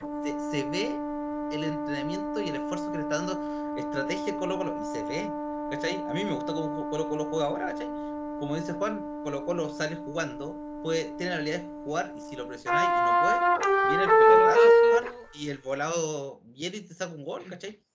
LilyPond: \new Staff \with { instrumentName = "trombone" } { \time 4/4 \tempo 4 = 128 d'1~ | d'1~ | d'1~ | d'1~ |
d'1~ | d'1~ | d'2. f'4~ | f'4 g'4 a'4 ais'4 | }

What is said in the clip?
se, ve el entrenamiento y el esfuerzo que le está dando estrategia Colo Colo y se ve, ¿cachai? A mí me gusta cómo Colo Colo juega ahora, ¿cachai? Como dice Juan, Colo Colo sale jugando, puede, tiene la habilidad de jugar y si lo presionáis y no puede, viene el pelotazo, y el volado viene y te saca un gol, ¿cachai?